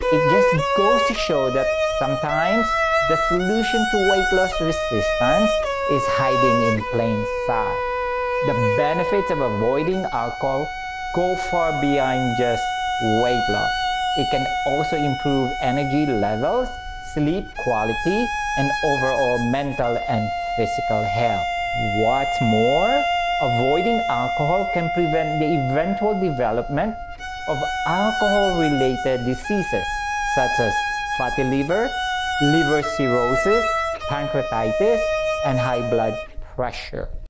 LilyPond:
\new Staff \with { instrumentName = "violin" } { \time 4/4 \tempo 4 = 53 b'8 cis''8 dis''4 e''4 fis''4 | dis''4 cis''4 b'2~ | b'8. fis''2.~ fis''16~ | fis''2.~ fis''8 gis''8~ |
gis''4. f''2~ f''8~ | f''1 | fis''2 gis''2 | fis''4 e''4 dis''2 | }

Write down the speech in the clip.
It just goes to show that sometimes the solution to weight loss resistance is hiding in plain sight. The benefits of avoiding alcohol go far beyond just weight loss. It can also improve energy levels, sleep quality, and overall mental and physical health. What's more, avoiding alcohol can prevent the eventual development of alcohol related diseases such as fatty liver, liver cirrhosis, pancreatitis, and high blood pressure.